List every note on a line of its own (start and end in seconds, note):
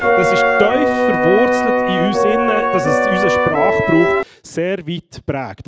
0.00 0.72 A#3
0.00 3.53 F#4
0.00 0.71 C#5
0.00 0.69 F5
0.69 2.12 B3
0.69 2.12 B4
0.69 2.10 D#5
2.12 2.82 A#3
2.12 3.17 C#5
2.12 2.84 C#5
2.83 3.53 B3
2.83 3.54 D5
3.19 3.52 B4
3.52 4.23 C#4
3.52 4.23 E4
3.52 3.88 A4
3.52 4.23 E5
3.89 4.23 G4